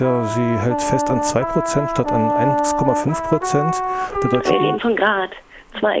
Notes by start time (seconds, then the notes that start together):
0.00 E4
0.68 D4
1.39 E4
2.04 D4
3.07 E4
3.41 F#4
4.12 G4
4.44 F#4